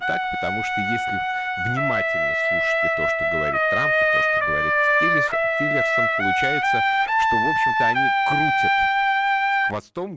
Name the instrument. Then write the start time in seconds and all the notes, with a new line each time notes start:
trumpet
0.00 F#5
1.76 E5
3.53 D#5
4.40 D5
5.31 E5
6.20 F#5
6.63 G5
7.07 A5
7.94 G5